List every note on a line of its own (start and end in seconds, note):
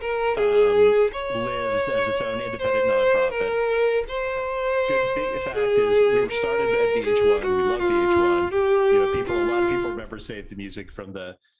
0.00 0.37 A#4
0.37 1.11 G#4
1.12 2.59 C#5
2.59 3.30 C5
3.30 4.04 A#4
4.08 5.54 C5
5.54 6.28 G#4
6.29 7.03 A#4
7.04 7.41 G#4
7.42 7.78 F#4
7.78 8.51 F4
8.51 9.25 G4
9.27 10.01 F4